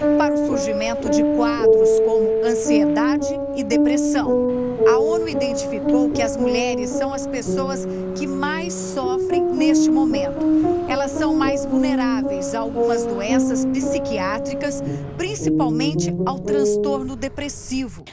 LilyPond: \new Staff \with { instrumentName = "tuba" } { \time 4/4 \tempo 4 = 113 d'4 cis'4 d'4 a4~ | a4 d'4 cis'4 d'4 | b4 a4 cis'4 d'8 cis'8 | b4 cis'4 fis2~ |
fis4 fis'8 f'8 dis'4 cis'8 dis'8 | f'8 cis'8 dis'8 cis'8 c'4 cis'4 | ais4 c'4 cis'2 | cis4 dis4 f8 fis8 gis4 | }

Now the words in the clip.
para o surgimento de quadros como ansiedade e depressão. A ONU identificou que as mulheres são as pessoas que mais sofrem neste momento elas são mais vulneráveis a algumas doenças psiquiátricas, principalmente ao transtorno depressivo.